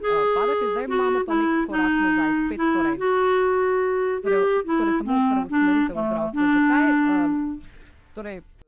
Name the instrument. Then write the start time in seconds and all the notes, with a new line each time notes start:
clarinet
0.00 G#4
0.87 F#4
1.25 E4
1.69 D#4
2.55 E4
2.97 F#4
4.22 G4
4.64 E4
5.03 C4
5.49 D4
5.92 A3
6.33 D4